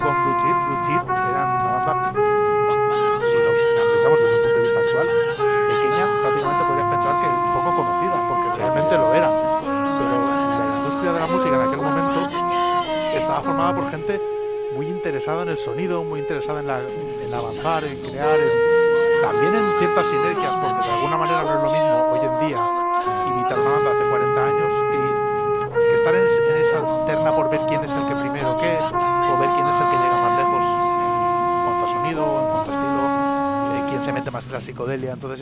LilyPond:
\new Staff \with { instrumentName = "trombone" } { \time 4/4 \tempo 4 = 56 f'4 fis'4 gis'4 ais'4~ | ais'4 gis'4 f'2 | dis'4 cis'4. c'8 cis'8 f'8 | dis'8 cis'8 gis'2.~ |
gis'4 ais'4 gis'4 fis'8 f'8 | dis'4 f'8 fis'8 gis'2 | ais'4 dis'4 cis'8 dis'8 f'4~ | f'2 dis'8 cis'4. | }